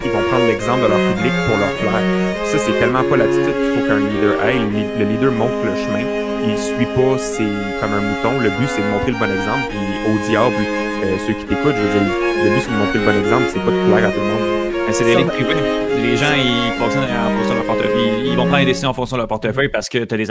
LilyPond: <<
  \new Staff \with { instrumentName = "violin" } { \time 4/4 \tempo 4 = 102 cis''4 dis''4 f''4 dis''4~ | dis''4 cis''2. | dis''1~ | dis''8 f''2. g''8~ |
g''8 gis''2. f''8~ | f''8. gis''8. fis''4 f''8 dis''4~ | dis''4 cis''4 dis''4 f''4~ | f''4 dis''8 cis''8 c''4 cis''4 | }
  \new Staff \with { instrumentName = "violin" } { \time 4/4 ais'4 c''4 cis''2 | c''4 gis'2 g'4 | gis'1~ | gis'2.~ gis'8 ais'8~ |
ais'8 c''2. gis'8~ | gis'8 cis''8 c''8 cis''8 gis'4 ais'4 | c''4 ais'4 gis'2 | cis''8 c''8 ais'4 gis'2 | }
  \new Staff \with { instrumentName = "viola" } { \time 4/4 f'4 fis'4 gis'4 ais'4 | gis'8 fis'8 f'4 cis'4 dis'8 cis'8 | c'1~ | c'8 cis'2.~ cis'8~ |
cis'8 dis'2. cis'8 | dis'8 f'4 cis'8 dis'8 f'8 fis'4 | f'2 dis'4 cis'4~ | cis'4 dis'2 cis'4 | }
  \new Staff \with { instrumentName = "cello" } { \time 4/4 ais4 gis8 fis8 f8 cis8 fis4 | gis4 cis4 cis'4 ais4 | gis1~ | gis8 cis'2 b4 ais8~ |
ais8 gis2. cis'8 | c'8 ais8 gis8 ais8 c'8 cis'8 fis4 | gis4 ais4 c'4 cis'8 c'8 | ais8 gis8 g4 gis4 f4 | }
>>